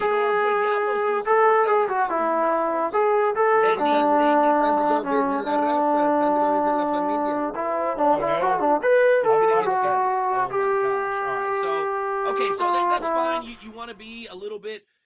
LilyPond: \new Staff \with { instrumentName = "trombone" } { \time 4/4 \tempo 4 = 143 gis'2. a'4 | gis'8 fis'8 e'2 gis'4 | a'4 d'2. | cis'4 d'2.~ |
d'2 e'4 d'8 e'8 | fis'8 d'8 b'4 a'4 fis'4~ | fis'4 g'2.~ | g'2 f'4 e'4 | }